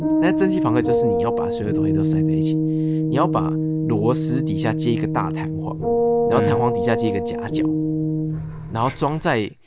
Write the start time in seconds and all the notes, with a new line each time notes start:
0.00 D#4
0.84 A#3
1.64 D#3
5.82 A#3
7.48 D#3